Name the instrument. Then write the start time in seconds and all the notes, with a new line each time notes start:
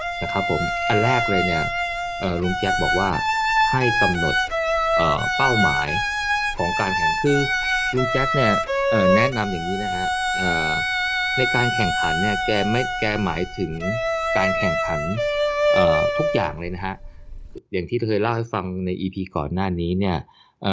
violin
0.00 F5
2.43 F#5
3.13 A5
3.80 G#5
4.14 F#5
4.50 E5
5.17 F#5
5.86 G#5
6.58 A5
7.25 F#5
7.97 E5
8.66 C#5
9.31 F#5
13.80 E5
15.16 D5